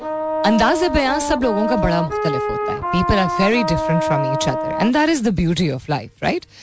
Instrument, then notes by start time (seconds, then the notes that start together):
trombone
0.00 D#4
1.06 D4
1.41 D#4
2.10 G#4
2.82 F4
3.52 D#4